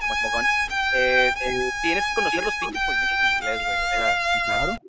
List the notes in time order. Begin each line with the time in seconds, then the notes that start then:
0.00 G#5
0.69 G5
1.35 G#5
2.74 G5
3.41 F5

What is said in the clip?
como Smogon, eh, eh, tienes que conocer los pinches movimientos en inglés, güey, o sea, Y claro,